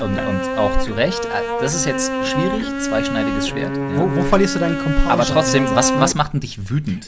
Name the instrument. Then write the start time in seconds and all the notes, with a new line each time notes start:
cello
0.00 C4
0.88 A#3
1.72 C4
2.62 C#4
3.48 C#3
4.32 C#4
5.20 C4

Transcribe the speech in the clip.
und, und auch zu Recht. Äh, Das ist jetzt schwierig, zweischneidiges Schwert. Ja. Wo, wo verlierst du deinen Composure? Aber trotzdem, man was, ne? was macht denn dich wütend?